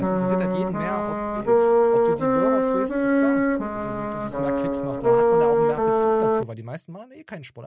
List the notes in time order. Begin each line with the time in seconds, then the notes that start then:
0.00 F#3
0.72 G#3
1.45 A#3
2.19 C4
2.88 C#4
3.59 G#3
4.31 C#3
5.03 A#3
5.76 A3